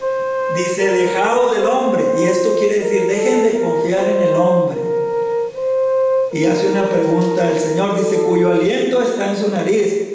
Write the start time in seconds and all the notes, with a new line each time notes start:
0.00 C5
0.78 A#4
1.58 C5
2.80 A#4
3.14 A4
3.51 A#4
3.94 C5
4.72 A#4
5.53 C5
6.30 A#4
7.88 A4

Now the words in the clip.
Dice, dejados del hombre. Y esto quiere decir, dejen de confiar en el hombre. Y hace una pregunta el Señor, dice, cuyo aliento está en su nariz,